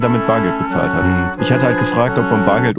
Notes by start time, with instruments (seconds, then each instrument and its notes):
0.00 bassoon A3, clarinet C#4, oboe E4, flute A4
0.68 bassoon F#3, oboe F#4
1.35 bassoon F3, clarinet D4, oboe G#4, flute B4
2.04 bassoon F#3, clarinet C#4, oboe F#4, flute A4